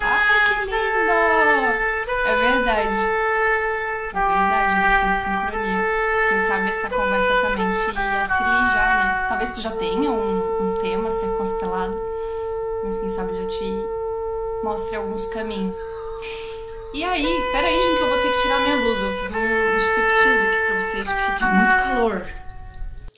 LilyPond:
\new Staff \with { instrumentName = "oboe" } { \time 4/4 \tempo 4 = 87 gis'4 a'2 b'4 | a'2 g'2 | a'2 b'4 a'8 g'8 | fis'2 a'2~ |
a'1~ | a'1~ | a'4 b'2. | a'2~ a'8 g'8 fis'4 | }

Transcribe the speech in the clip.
Ai, que lindo! É verdade. É verdade, bastante sincronia. Quem sabe essa conversa também te auxilie já, né? Talvez tu já tenha um, um tema a ser constelado, mas quem sabe já te mostre alguns caminhos. E aí, peraí, gente, que eu vou ter que tirar minha blusa. Vou fazer um striptease aqui pra vocês, porque tá muito calor.